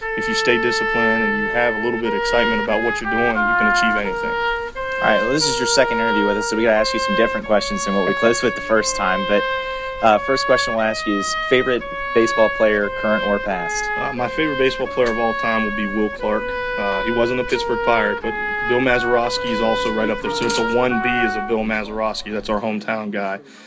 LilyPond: \new Staff \with { instrumentName = "oboe" } { \time 4/4 \tempo 4 = 89 a'2. ais'4 | gis'8 g'8 f'4 ais'4 c''4 | ais'2 c''4 cis''4~ | cis''4 c''2 cis''4 |
dis''4. cis''4. c''4 | gis'4 c''4 cis''2 | b'2 ais'4 gis'4 | fis'8 b'4. ais'4 fis'4 | }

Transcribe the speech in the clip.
If you stay disciplined and you have a little bit of excitement about what you're doing, you can achieve anything. All right. Well, this is your second interview with us, so we got to ask you some different questions than what we closed with the first time. But uh, first question we'll ask you is favorite baseball player, current or past? Uh, my favorite baseball player of all time will be Will Clark. Uh, he wasn't a Pittsburgh Pirate, but Bill Mazeroski is also right up there. So it's a 1B is a Bill Mazeroski. That's our hometown guy.